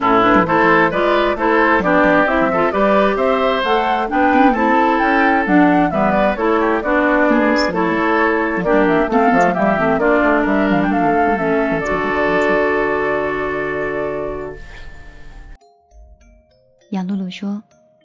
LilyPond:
<<
  \new Staff \with { instrumentName = "flute" } { \time 4/4 \tempo 4 = 132 a'8 b'8 c''4 d''4 c''4 | d''4 e''4 d''4 e''4 | fis''4 g''4 a''4 g''4 | fis''4 e''8 d''8 cis''4 d''4~ |
d''4 cis''2 d''8 e''8 | f''4 e''4 d''4 e''8 f''16 g''16 | f''4 e''4 d''2~ | d''1 | }
  \new Staff \with { instrumentName = "oboe" } { \time 4/4 e'4 a'4 b'4 a'4 | g'4. a'8 b'4 c''4~ | c''4 b'4 a'2~ | a'4 b'4 a'8 g'8 fis'4 |
gis'4 a'2 g'4 | a'4 g'4 f'4 ais'4 | a'1~ | a'1 | }
  \new Staff \with { instrumentName = "clarinet" } { \time 4/4 cis'8 d'8 e'4 f'4 e'4 | d'4 e'8 f'8 g'2 | a'4 d'4 e'2 | d'4 b4 e'4 d'4~ |
d'4 e'2 d'4 | c'8 a8 ais8 c'8 d'2~ | d'4 cis'4 fis'2~ | fis'1 | }
  \new Staff \with { instrumentName = "bassoon" } { \time 4/4 a,4 a4 gis4 a4 | b4 c'4 g4 c'4 | a4 b4 c'4 cis'4 | d'4 g4 a4 b4~ |
b4 a2 ais4 | a8 f8 g8 a8 ais8 a8 g4 | a2 d2~ | d1 | }
>>